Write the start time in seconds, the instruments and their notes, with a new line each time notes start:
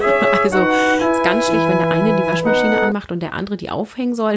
0.00 tuba C#4, trombone G#4, horn C#5, trumpet E5
0.51 tuba D#4, trombone F#4, horn B4, trumpet F#5
0.98 trombone E4, tuba E4, trumpet G#5
1.47 tuba E3
2.43 tuba B3, trombone D#4, trumpet F#5
2.69 horn A4